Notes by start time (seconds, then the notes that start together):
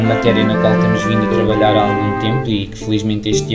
0.00 A3 C4 C5 F5
0.25 G3 E5
0.49 F3 A4 D5
1.00 G3 G4 B4
1.28 F4
1.49 C3 D#4 G4 C5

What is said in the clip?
matéria na qual temos vindo a trabalhar há algum tempo e que felizmente este